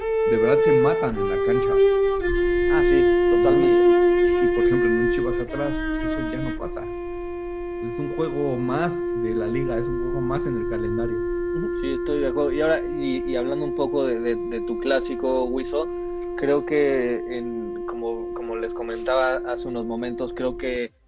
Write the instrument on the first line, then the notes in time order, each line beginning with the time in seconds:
viola
0.00 A4
1.15 G4
2.20 F4
5.48 D#4
6.58 F4